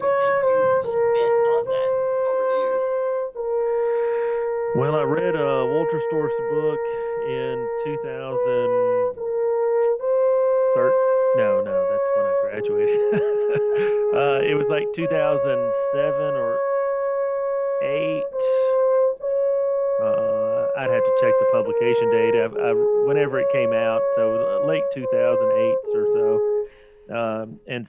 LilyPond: \new Staff \with { instrumentName = "horn" } { \time 4/4 \tempo 4 = 72 cis''8 c''8 ais'4 c''2 | ais'1~ | ais'2 b'4 ais'4 | c''2 cis''4 gis'4~ |
gis'2 cis''2~ | cis''2 c''4 cis''4~ | cis''4 c''4 ais'4 gis'4 | cis''2 c''4 gis'4 | }